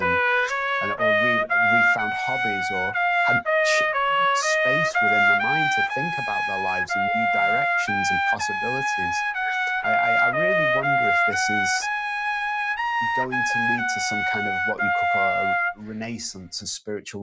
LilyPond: \new Staff \with { instrumentName = "trumpet" } { \time 4/4 \tempo 4 = 122 b'4 cis''4 dis''4 f''4 | fis''2 f''4 dis''4 | cis''4 dis''4 f''4 g''4 | gis''2 f''2 |
g''4 gis''2 fis''4 | f''4 dis''4 f''4 fis''4 | gis''2 ais''4 gis''4 | fis''2 f''2 | }